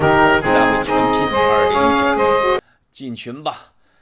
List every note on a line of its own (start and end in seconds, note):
0.00 0.42 D#3
0.00 0.42 D#4
0.00 0.40 G4
0.00 0.41 A#4
0.40 0.87 G#3
0.40 0.86 C4
0.40 0.84 D#4
0.40 0.84 G#4
0.85 1.30 C4
0.85 1.30 D#4
0.85 1.28 G#4
0.85 1.73 D#5
1.30 1.73 G#3
1.30 2.40 G#4
1.30 1.72 C5
1.72 2.15 C#4
1.72 2.15 C#5
1.72 2.16 F5
2.15 2.59 G#3
2.15 2.59 C5
2.15 2.59 D#5
2.40 2.59 F#4